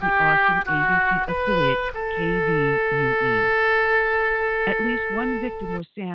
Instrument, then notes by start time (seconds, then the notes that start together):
oboe
0.00 G4
0.65 F#4
1.27 B4
1.94 A4